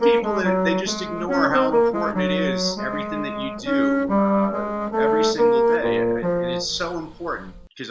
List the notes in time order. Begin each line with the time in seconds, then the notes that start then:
0.00 A#3
0.21 G#3
0.43 F#3
0.85 G#3
1.28 C#4
1.52 C4
1.70 A#3
1.92 G#3
2.14 F#3
2.75 G#3
3.64 C#4
4.08 G3
4.51 G#3
4.91 A3
5.37 A#3
5.81 A#2
6.21 F3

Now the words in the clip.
people that they just ignore how important it is everything that you do uh, every single day, and it's so important because